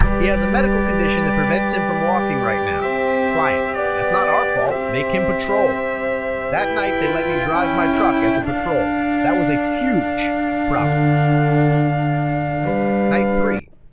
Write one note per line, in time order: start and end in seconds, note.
0.00 2.82 G3
0.00 7.00 G4
0.00 2.81 B4
0.00 2.80 D5
2.80 3.76 C4
2.80 3.75 C5
2.80 3.73 E5
3.73 4.69 B3
3.73 4.67 D5
4.67 6.56 C4
4.67 6.55 C5
4.67 6.56 E5
6.56 7.49 E4
6.56 7.49 B4
6.56 8.44 G5
7.02 7.48 F4
7.48 8.40 C#4
7.48 8.42 E4
7.48 12.63 A4
8.40 10.74 D4
8.40 13.59 D4
8.40 13.59 F5
10.78 12.64 D3
12.63 13.58 G3
12.63 13.57 B4